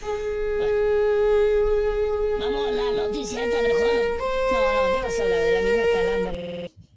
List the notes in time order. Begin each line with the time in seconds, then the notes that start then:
0.02 G#4
3.36 A#4
4.19 C5
5.03 A#4